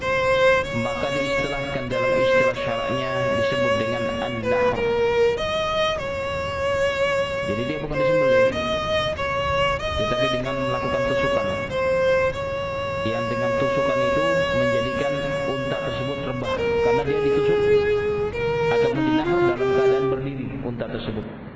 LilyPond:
\new Staff \with { instrumentName = "violin" } { \time 4/4 \tempo 4 = 95 c''4 cis''2 c''4 | cis''2. b'8 ais'8~ | ais'8 dis''4 cis''2~ cis''8~ | cis''8 c''4 dis''4 cis''4 dis''8~ |
dis''8 cis''2 c''4 cis''8~ | cis''1~ | cis''2 c''16 ais'8. gis'4~ | gis'4 ais'4 dis'8 f'8 g'4 | }